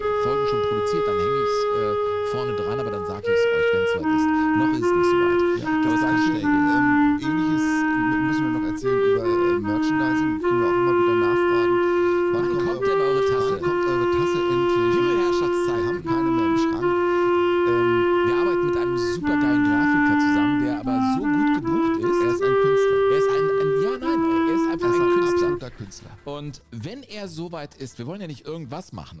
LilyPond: \new Staff \with { instrumentName = "clarinet" } { \time 4/4 \tempo 4 = 75 gis'1 | ais'4 dis'4 f'4 dis'4 | d'4 dis'2 g'8 f'8 | dis'4 f'2. |
g'4 f'2. | e'4 f'2. | d'2 c'8 d'8 e'8 f'8 | g'2 e'4 f'4 | }